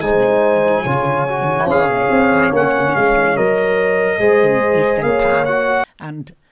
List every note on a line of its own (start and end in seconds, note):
0.00 0.84 G#3
0.00 0.85 D#4
0.00 0.83 C5
0.00 1.67 G#5
0.83 1.66 C#3
0.83 1.28 F4
0.83 4.16 C#5
1.28 1.69 F#4
1.66 2.08 C#4
1.66 2.53 G#4
1.66 2.53 F5
2.10 2.51 C4
2.52 2.93 A#3
2.52 3.36 C#4
2.52 2.95 F#5
2.95 3.36 G#3
2.95 3.36 F5
3.36 4.18 F#3
3.36 4.19 A#4
3.36 5.02 D#5
4.18 5.02 G#3
4.18 5.44 G#4
4.18 5.03 C5
5.02 5.84 A#3
5.02 5.84 C#5
5.02 5.44 F5
5.45 5.84 F#4
5.45 5.84 F#5